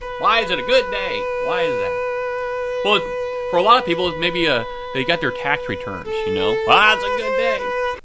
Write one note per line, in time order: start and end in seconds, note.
0.01 6.04 B4
6.04 6.82 A4
6.82 7.20 B4
7.20 7.58 C5
7.58 7.97 B4